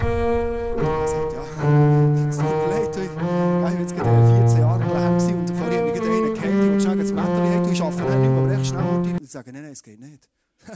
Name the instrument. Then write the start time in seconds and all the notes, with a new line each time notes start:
double bass
0.00 A#3
0.81 D#3
1.62 D3
2.40 D#3
3.20 F3
4.02 A#2
4.81 F3
5.61 A#3
5.99 A3
6.39 G3
7.20 F3
8.02 C3
8.79 F3